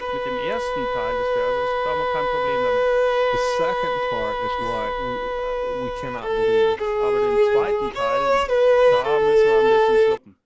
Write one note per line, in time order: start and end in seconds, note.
0.00 6.21 B4
6.21 6.78 A4
6.78 7.91 G#4
7.95 8.49 C#5
8.49 9.04 B4
9.04 10.17 A4